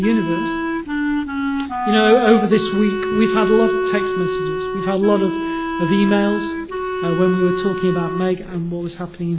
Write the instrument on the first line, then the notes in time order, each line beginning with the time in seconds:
clarinet
0.00 E4
0.85 D4
1.25 C#4
1.68 B3
2.49 F#4
5.00 E4
6.68 F#4